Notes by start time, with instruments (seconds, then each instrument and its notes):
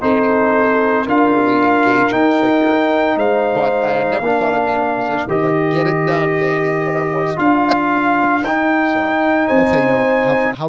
0.00 tuba C4, trombone D#4, horn A4, trumpet C5
1.05 tuba D4, trombone F4, horn A#4, trumpet F5
2.11 tuba D#4, trombone D#4, trumpet G5
3.15 tuba G#3, horn C5, trumpet F5
4.19 tuba A#3, trombone D4, horn A#4
5.26 tuba D#3, trombone G4, trumpet D#5
7.36 tuba D4, trombone F4, trumpet F5
8.42 tuba D#4, trombone D#4, trumpet G5
9.47 tuba C4, horn C5, trumpet G#5